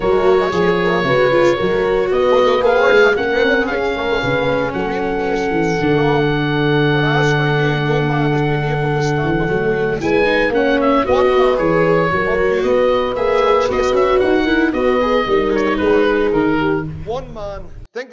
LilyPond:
<<
  \new Staff \with { instrumentName = "oboe" } { \time 4/4 \tempo 4 = 114 cis''1 | dis''4 f''4 fis''4 f''4~ | f''4 fis''2.~ | fis''1~ |
fis''2. gis''4 | fis''8 e''8 dis''4 cis''2 | dis''4 e''4 dis''8 e''8 fis''4 | dis''4. cis''8 b'4 ais'4 | }
  \new Staff \with { instrumentName = "horn" } { \time 4/4 ais'4 gis'8 ais'8 b'4 ais'4 | b'2 ais'4 gis'8 ais'8 | b'4 a'2.~ | a'1~ |
a'2. b'4 | cis''4 b'2 ais'4 | b'2.~ b'8 ais'8 | b'4 ais'4 gis'4. g'8 | }
  \new Staff \with { instrumentName = "viola" } { \time 4/4 fis'4 gis'4 fis'8 f'8 fis'4~ | fis'4 gis'4 cis'2~ | cis'2. d'4~ | d'1~ |
d'2 a4 e'8 dis'8 | cis'4 fis'4 gis'4 fis'4~ | fis'4 gis'4 fis'4. e'8 | fis'8 gis'8 dis'2. | }
  \new Staff \with { instrumentName = "tuba" } { \time 4/4 fis4 f4 cis4 fis4 | b4 ais8 gis8 ais8 c'8 cis'4 | cis4 fis4. e8 d4~ | d1~ |
d4. e8 fis4 gis4 | ais4 b4 e4 fis4 | b4 ais4 b8 cis'8 dis'4 | b4 g4 gis4 dis4 | }
>>